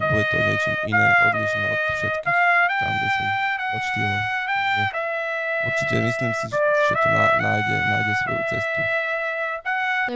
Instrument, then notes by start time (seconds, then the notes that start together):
trumpet
0.00 D#5
0.91 F5
1.33 D#5
2.25 F5
2.68 G5
3.58 F#5
4.47 G5
4.93 E5
6.51 D5
6.94 E5
7.39 F#5
8.26 E5
9.65 F#5